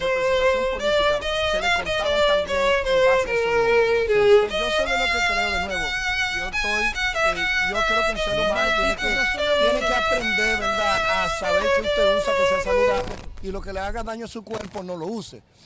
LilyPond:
\new Staff \with { instrumentName = "violin" } { \time 4/4 \tempo 4 = 147 c''2 d''4 dis''4 | f''8 dis''8 d''4 cis''4 c''4 | ais'2 gis'4 dis''4 | f''2 fis''2 |
gis''4 fis''8 e''8 fis''4 e''4 | dis''4 e''4 fis''4 d''4 | e''4 fis''4 e''2 | d''8 cis''8 d''4 cis''4 b'4 | }